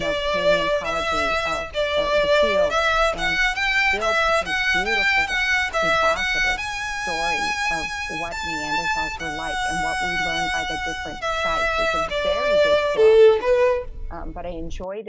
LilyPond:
\new Staff \with { instrumentName = "violin" } { \time 4/4 \tempo 4 = 139 d''2 e''2 | d''2~ d''16 e''4 fis''8.~ | fis''16 g''4 e''4 fis''4 g''8.~ | g''16 fis''4 e''4 fis''4 gis''8.~ |
gis''2.~ gis''16 a''8.~ | a''4~ a''16 fis''2~ fis''8.~ | fis''2 e''2 | d''2 a'4 b'4 | }